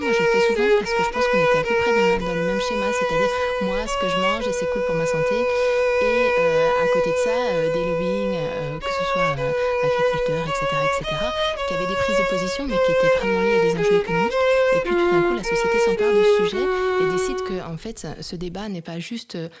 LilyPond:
\new Staff \with { instrumentName = "violin" } { \time 4/4 \tempo 4 = 109 ais'4 gis'8 ais'8 b'4 ais'4 | b'2. cis''4 | b'1~ | b'1 |
cis''4 b'2 cis''4 | dis''4 cis''2 c''4 | ais'4 gis'8 ais'8 c''4 f'4 | ais'4 gis'4 fis'2 | }